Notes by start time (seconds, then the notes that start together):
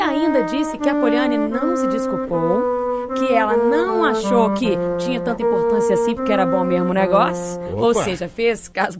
0.00 D#4
0.78 D4
1.50 C4
2.31 B3
3.08 C4
3.48 A#3
3.86 A3
4.22 G3
4.62 F3
5.38 A#3
6.15 C4
6.95 F3